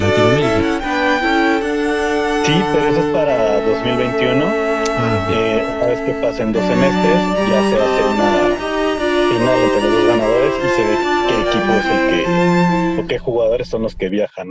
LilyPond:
<<
  \new Staff \with { instrumentName = "violin" } { \time 4/4 \tempo 4 = 147 d''4 e''8 fis''8 g''2 | fis''1 | e''1~ | e''1 |
a''2 ais''4 a''4~ | a''8. ais''2.~ ais''16~ | ais''2 a''2 | g''2 a''2 | }
  \new Staff \with { instrumentName = "violin" } { \time 4/4 a'2 b'4 a'4~ | a'1~ | a'1~ | a'1 |
d''8 cis''8 d''2 dis''4 | d''4 dis''4 d''4 c''4 | d''4 c''2 d''4~ | d''4 c''2. | }
  \new Staff \with { instrumentName = "viola" } { \time 4/4 fis'4 e'4 d'4 e'4 | d'1 | cis'1~ | cis'1 |
d'2 g'2 | f'4 g'4 f'4 g'4 | f'4 g'4 f'2~ | f'4 e'4 f'4 e'4 | }
  \new Staff \with { instrumentName = "cello" } { \time 4/4 d'4 cis'4 b4 cis'4 | d'2 d2 | a1~ | a1 |
fis2 g4 c'4 | d'4 dis'4 d'4 dis'4 | d'4 e'4 f'8 e'8 d'8 c'8 | ais8 g8 c'4 f2 | }
>>